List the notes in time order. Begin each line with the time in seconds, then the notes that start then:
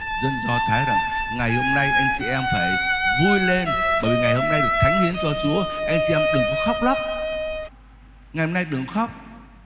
0.00 A5
1.47 G#5
2.19 F#5
3.66 E5
4.03 D#5
4.37 E5
5.14 D#5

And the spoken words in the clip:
dân Do Thái rằng ngày hôm nay anh chị em phải vui lên bởi vì ngày hôm nay được thánh hiến cho Chúa. Anh chị em đừng có khóc lóc. Ngày hôm nay đừng khóc.